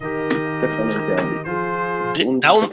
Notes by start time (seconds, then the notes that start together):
0.00 D#3 G4 A#4 D#5
1.43 F3 F4 G#4 C5